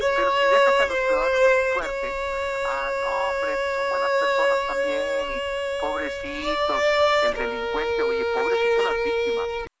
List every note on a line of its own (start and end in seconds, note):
0.00 0.89 C#5
0.89 1.81 C5
1.82 6.42 C#5
6.42 7.34 D5
7.35 9.66 A#4